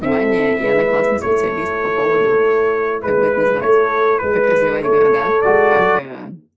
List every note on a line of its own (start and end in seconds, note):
0.00 0.61 C4
0.00 5.40 E4
0.00 0.60 A4
0.00 1.21 E5
0.60 1.21 G#3
0.60 1.20 B4
1.21 3.03 A3
1.21 3.02 A4
1.21 3.01 C#5
3.02 3.61 G#3
3.02 3.61 B4
3.02 3.62 B4
3.61 4.21 A3
3.61 4.21 A4
3.61 4.18 C#5
4.18 4.82 G#3
4.18 4.78 B4
4.18 4.82 B4
4.82 5.42 A3
4.82 5.99 A4
4.82 5.41 C#5
5.41 5.76 G#3
5.41 5.99 F#4
5.41 5.99 D5
5.76 5.99 F#3